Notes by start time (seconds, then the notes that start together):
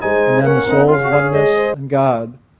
0.00 G#3 D#4 C5 G#5
0.43 A#3 C#4 A#4 F#5
0.66 C4 D#4
0.87 C#4 F4 G#4 F5
1.02 F#4
1.11 G#4 C#5
1.32 G#3 D#5
1.55 C5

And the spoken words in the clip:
and then the soul's oneness and God.